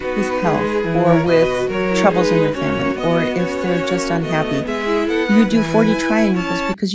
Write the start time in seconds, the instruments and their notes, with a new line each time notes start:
0.00 cello B3, viola D#4, violin F#4 B4
0.43 cello G#3, violin G#4
0.83 cello E3, viola E4
1.06 violin A#4 C#5
1.24 cello B2, viola F#4, violin B4 D#5
1.67 cello F#3, violin A#4 C#5
1.90 viola E4
2.08 cello G#3, viola D#4, violin G#4 B4
2.53 cello A#3, viola C#4, violin F#4 C#5
2.95 cello B3, viola B3, violin D#5
3.37 viola C#4, violin C#5
3.80 cello A#3
4.21 cello A3, viola B3, violin D#5
4.65 cello G#3, violin G#4 E5
4.86 viola E4
5.07 cello B3, violin A4 F#5
5.27 viola D#4, violin B4
5.47 cello E3, viola E4, violin G#5
5.93 cello E4
6.33 cello C#4, violin C#5 A5